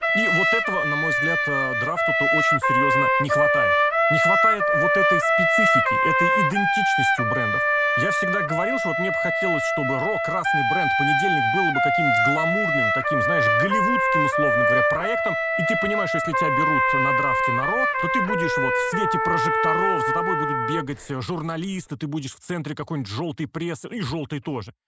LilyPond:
\new Staff \with { instrumentName = "trumpet" } { \time 4/4 \tempo 4 = 92 e''4 d''2 e''4 | c''4 d''4 e''4 d''4 | e''4 c''4 g''4 d''4~ | d''4 e''2. |
g''2 f''4 e''4 | d''4 c''4 d''4 e''4~ | e''4 c''2 d''8 c''8 | b'4 a'2. | }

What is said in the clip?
И вот этого, на мой взгляд, э, драфту-то очень серьезно не хватает. Не хватает вот этой специфики, этой идентичности у брендов. Я всегда говорил, что вот мне бы хотелось, чтобы Ро, красный бренд, понедельник было бы каким-нибудь гламурным, таким, знаешь, голливудским, условно говоря, проектом, и ты понимаешь, что если тебя берут на драфте на Ро, то ты будешь вот в свете прожекторов, за тобой будут бегать журналисты, ты будешь в центре какой-нибудь желтой прессы, и желтой тоже.